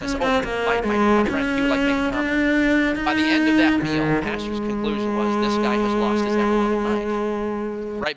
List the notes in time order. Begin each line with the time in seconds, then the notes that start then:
0.01 C#4
0.22 C4
0.43 A#3
0.83 G#3
1.29 C#4
2.13 D4
2.95 D#4
3.81 D#3
4.23 G#3